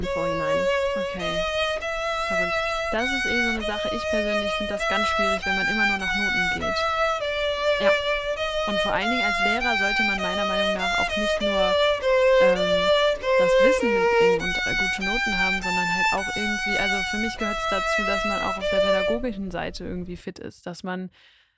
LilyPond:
\new Staff \with { instrumentName = "violin" } { \time 4/4 \tempo 4 = 100 cis''2 dis''4 e''4~ | e''4 fis''4 dis''2 | e''4 g''4 fis''4 e''4 | d''2 dis''4 f''4 |
g''4 dis''4 f''8 dis''8 d''4 | c''4 d''4 c''4 ais'4 | fis''4 g''4 a''4 fis''4~ | fis''4 e''2 d''4 | }